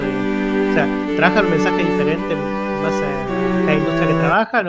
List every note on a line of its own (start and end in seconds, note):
0.00 1.08 G3
0.00 1.09 B3
0.00 2.17 D4
0.00 1.06 G4
1.06 2.17 F#3
1.06 3.27 D4
1.06 2.15 A4
2.17 3.26 G3
2.17 4.33 G4
2.17 3.26 B4
3.27 3.82 F#3
3.27 4.33 E4
3.27 4.33 C#5
3.82 4.33 E3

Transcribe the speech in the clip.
de, o sea, ¿trabajan un mensaje diferente en base a cada industria que trabajan